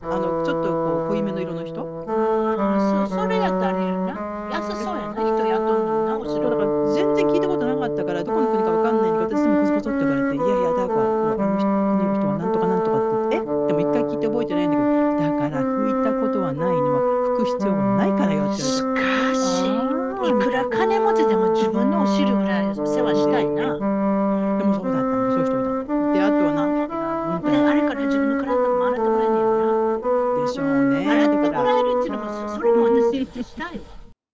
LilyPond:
\new Staff \with { instrumentName = "bassoon" } { \time 4/4 \tempo 4 = 58 e2 a8 g8 fis4 | gis4 a4 d2 | a4 d'8 cis'8 b8 a8 g4 | a4 d4 d'4 c'4 |
b4 g4 c'4. b8 | a4 g4 d4 g4 | c'4 d'4 e'8 d'8 cis'8 b8 | a4 b8 cis'8 d'8 b8 gis8 ais8 | }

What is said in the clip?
あの、ちょっとこう、濃いめの色の人。ああ、そ、それやったらあり得るな。安そうやな、人雇うのもな、おしそうだから。全然聞いたことなかったから、どこの国かわかんないんだけど、私でもこそこそって呼ばれて、いやいや、だからこう、あの国の人はなんとかなんとかって言って、え？でも一回聞いて覚えてないんだけど、だから拭いたことはないのは拭く必要がないからよって言われてし。かし、いくら金持ちでも自分のお尻ぐらい世話したいな。でもそうだったんで、そういう人いたの。で、あとはなんだっけな、軍で、隊あれから自分の体とかも洗ってもらえんねやろな。でしょうね。洗ってもらえるっていうのも、そそれも私自分でしたいわ。